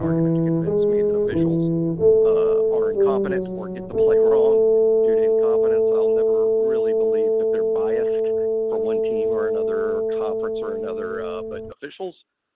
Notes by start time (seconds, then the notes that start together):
0.00 E3
0.65 G#3
1.32 E3
1.99 A3
2.94 G3
3.26 F#3
3.93 A3